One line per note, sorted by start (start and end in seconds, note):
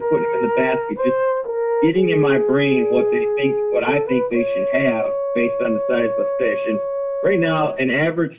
0.00 0.96 A#4
0.96 1.44 C5
1.45 1.93 A#4
1.94 3.84 G#4
3.84 4.06 A4
4.06 4.30 B4
4.33 7.91 C#5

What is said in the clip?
putting them in the basket, just getting in my brain what they think, what I think they should have based on the size of the fish. And right now, an average